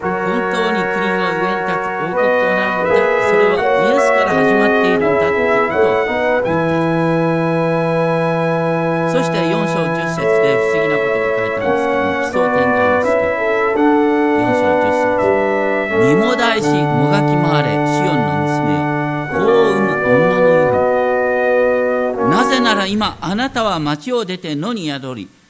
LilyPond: <<
  \new Staff \with { instrumentName = "trumpet" } { \time 4/4 \tempo 4 = 84 cis''2. dis''4 | e''4 fis''8 e''8 dis''4 e''4 | fis''4 gis''2.~ | gis''2~ gis''16 e''4.~ e''16~ |
e''16 fis''4 d''4 e''4 fis''8.~ | fis''4~ fis''16 e''2 fis''8.~ | fis''2.~ fis''16 d''8.~ | d''4 dis''2 cis''4 | }
  \new Staff \with { instrumentName = "horn" } { \time 4/4 ais'2. b'4~ | b'4 cis''4 gis'2 | cis''8 b'2.~ b'8~ | b'2~ b'16 cis''4.~ cis''16~ |
cis''4~ cis''16 b'4. a'4~ a'16~ | a'16 b'2 a'4.~ a'16~ | a'2. fis'4~ | fis'1 | }
  \new Staff \with { instrumentName = "trombone" } { \time 4/4 fis'1 | gis'4 fis'2 e'4~ | e'8 dis'8 e'2.~ | e'1~ |
e'16 cis'4 fis'4 e'4 d'8.~ | d'2~ d'16 cis'4 d'8.~ | d'2. cis'4 | b2. cis'4 | }
  \new Staff \with { instrumentName = "tuba" } { \time 4/4 fis2. b4 | ais8 gis8 ais4 c'4 cis'8 b8 | a8 b8 e2.~ | e2~ e16 a4.~ a16~ |
a16 ais4 b4 cis'4 d'8.~ | d'16 b4 g4 a4 d8.~ | d2. ais4 | b2. ais4 | }
>>